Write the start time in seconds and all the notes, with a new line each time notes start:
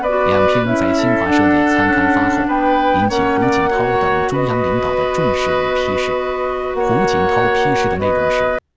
0.00 B3 B4 D5
0.08 F#4
0.63 C#4 E4 E5
0.97 A4
1.25 D4 F#5
1.86 C#4
2.47 B3 B4 G5
3.08 A#3 C#4 C#5 F#5
3.41 D5
3.69 F#4 C#5
4.32 B3 B4 D#5
6.74 A#3 C#5 F#5
7.98 B3 B4 D#5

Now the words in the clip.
两篇在新华社内参刊发后，引起胡锦涛等中央领导的重视与批示。胡锦涛批示的内容是：